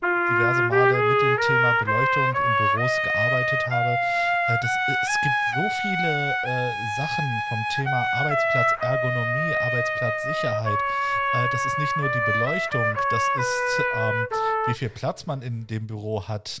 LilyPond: \new Staff \with { instrumentName = "trumpet" } { \time 4/4 \tempo 4 = 130 f'4. g'8 gis'4 ais'4 | c''4 cis''4 dis''2 | f''2 fis''4 gis''4 | fis''2 gis''2~ |
gis''4 fis''4 e''4 dis''4~ | dis''2. cis''4~ | cis''2 d''4 e''8 d''8 | cis''4 b'2 a'4 | }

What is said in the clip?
diverse Male mit dem Thema Beleuchtung in Büros gearbeitet habe. Äh, das, es gibt so viele äh, Sachen vom Thema Arbeitsplatzergonomie, Arbeitsplatzsicherheit. Äh, das ist nicht nur die Beleuchtung, das ist, ähm, wie viel Platz man in dem Büro hat.